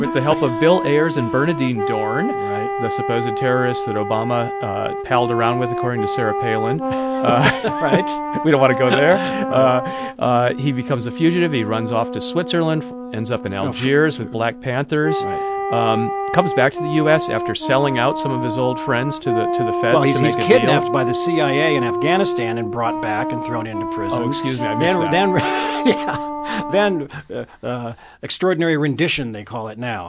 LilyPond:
\new Staff \with { instrumentName = "saxophone" } { \time 4/4 \tempo 4 = 71 e'2 g'2~ | g'2 f'4 g'4 | c'4 d'4 c'2 | b1~ |
b4.~ b16 g'2 f'16~ | f'8. dis'2 f'4~ f'16~ | f'2. dis'4 | e'4 d'2. | }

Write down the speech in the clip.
with the help of Bill Ayers and Bernardine Dohrn, Right. the supposed terrorists that Obama uh, palled around with, according to Sarah Palin. Uh, right. we don't want to go there. Uh, uh, he becomes a fugitive. He runs off to Switzerland, f- ends up in Algiers with Black Panthers. Right. Um, comes back to the U.S. after selling out some of his old friends to the to the feds. Well, he's, to he's a deal. kidnapped by the CIA in Afghanistan and brought back and thrown into prison. Oh, excuse me, I missed then, that. Then, yeah, then uh, uh, extraordinary rendition they call it now.